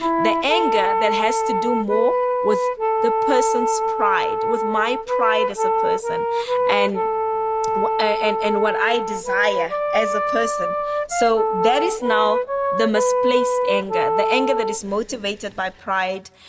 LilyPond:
\new Staff \with { instrumentName = "saxophone" } { \time 4/4 \tempo 4 = 130 e'4 a'2. | b'2 a'2~ | a'2. b'4 | a'4 ais'4 b'4 a'4~ |
a'1 | b'4 d''2. | f''8 a'4. b'4 cis''4 | b'2 a'2 | }